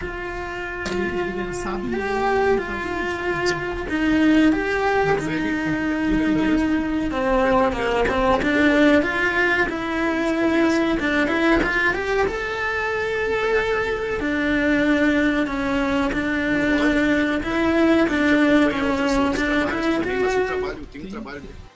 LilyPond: \new Staff \with { instrumentName = "cello" } { \time 4/4 \tempo 4 = 93 f'2. g'4 | f'2 dis'4 g'4 | dis'2. c'4 | ais8 c'8 d'4 f'4 e'4~ |
e'4 d'8 e'8 f'8 g'8 a'4~ | a'2 d'2 | cis'4 d'2 e'4 | d'4 cis'4 d'8 e'8 fis'4 | }